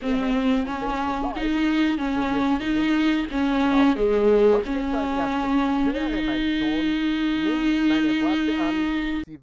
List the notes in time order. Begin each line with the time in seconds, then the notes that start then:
0.02 C4
0.66 C#4
1.35 D#4
1.98 C#4
2.60 D#4
3.31 C#4
3.96 G#3
4.65 C#4
5.93 D#4